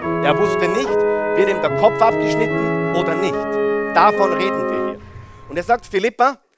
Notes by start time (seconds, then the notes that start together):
0.00 E3 E4 G#4 C#5
0.44 F#3
0.85 G#3 D#4 B4
1.65 C#3 E4 E5
2.08 D#3 D#4
2.48 E3 C#4
2.91 F#3
3.31 G#3 D#5
4.14 C4
4.54 F#4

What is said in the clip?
Er wusste nicht, wird ihm der Kopf abgeschnitten oder nicht. Davon reden wir hier. Und er sagt, Philippa,